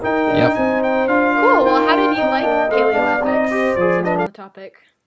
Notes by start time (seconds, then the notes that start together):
0.00 D#4 A#4 G5
0.28 D4
0.54 C4 C5 G#5
0.83 G5
1.07 D4 F4 F5
1.35 A#4
1.62 D#4 G5
1.88 D4
2.15 C4 D#4 D#5
2.41 A#3 D4
2.69 A3 C4 F5
2.92 B3 D4 D5
3.22 C4 D#4 D#5
3.50 G4 C5
3.75 F3 G#4 D5
4.03 D4 B4 D#5
4.16 A4 F5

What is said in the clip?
To be yep. awesome. Cool. Well, how did you like Paleo FX since we're on the topic?